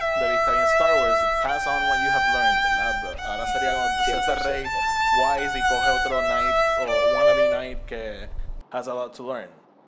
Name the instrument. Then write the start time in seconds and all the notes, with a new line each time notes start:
violin
0.00 E5
1.47 G5
3.18 F#5
4.64 A5
5.37 F#5
6.11 E5
6.87 D5